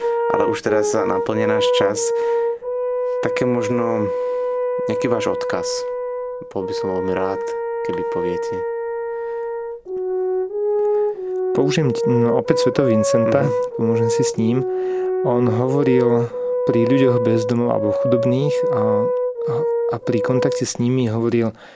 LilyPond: \new Staff \with { instrumentName = "horn" } { \time 4/4 \tempo 4 = 93 ais'4 gis'8 ais'8 b'4 ais'4 | b'1~ | b'2~ b'16 ais'4.~ ais'16~ | ais'2.~ ais'16 fis'8.~ |
fis'16 gis'4 fis'4 ais'4 b'8 cis''16~ | cis''8. b'8 ais'4 fis'4.~ fis'16~ | fis'16 ais'4 b'2 cis''8.~ | cis''8 b'4. ais'4 b'4 | }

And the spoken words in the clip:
ale už teraz sa naplne náš čas také možno nejaký váš odkaz. Bol by som veľmi rád, keby poviete. Použijem no, opäť Sveto Vincenta, mm-hmm. pomôžem si s ním. On hovoril pri ľuďoch bez domov alebo chudobných a, a, a pri kontakte s nimi hovoril